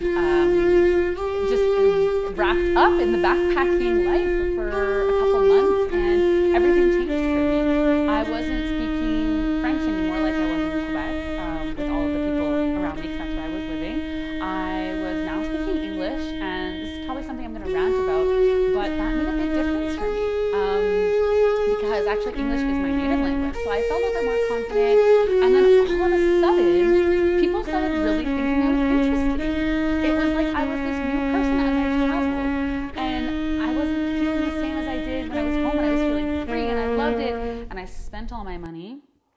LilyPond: \new Staff \with { instrumentName = "viola" } { \time 4/4 \tempo 4 = 51 f'4 g'4 f'2 | g'4 f'4 d'4 dis'4~ | dis'2 d'4 dis'4~ | dis'2. fis'4 |
dis'4 gis'2 cis'4 | ais'4 gis'8 fis'8 f'4. dis'8 | cis'4 dis'4 cis'2 | dis'2 d'4 ais4 | }